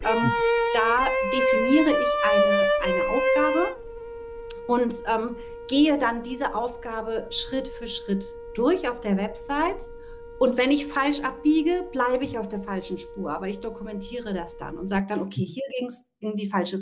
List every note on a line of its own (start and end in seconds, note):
0.03 0.97 A#4
0.98 1.88 C5
1.88 2.81 D5
2.81 3.74 C5
3.74 14.99 A#4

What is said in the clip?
Ähm, mhm. Da definiere ich eine, eine Aufgabe und ähm, gehe dann diese Aufgabe Schritt für Schritt durch auf der Website und wenn ich falsch abbiege, bleibe ich auf der falschen Spur. Aber ich dokumentiere das dann und sage dann, okay, hier ging es in die falsche